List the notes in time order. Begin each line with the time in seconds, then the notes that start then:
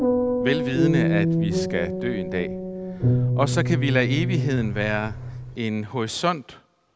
0.00 B3
0.74 E3
1.50 F#3
3.02 B2